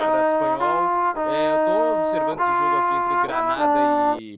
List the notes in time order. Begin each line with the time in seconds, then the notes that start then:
0.00 D#4
0.59 F4
1.15 D#4
2.38 F4
3.28 E4
3.57 D4